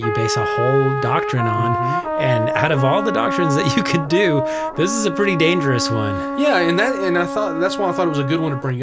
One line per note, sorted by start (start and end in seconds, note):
0.02 1.36 G#4
1.36 2.04 F4
2.04 2.72 D#4
2.74 4.08 C#4
4.08 4.73 D#4
4.73 8.65 C#4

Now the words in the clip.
you base a whole doctrine on. Mm-hmm. And out of all the doctrines that you could do, this is a pretty dangerous one. Yeah, and that and I thought that's why I thought it was a good one to bring